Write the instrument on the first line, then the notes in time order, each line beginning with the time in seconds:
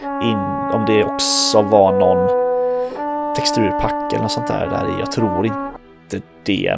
trombone
0.00 C#4
1.82 B3
2.95 D4
4.61 C#4
5.17 D4
5.44 C#4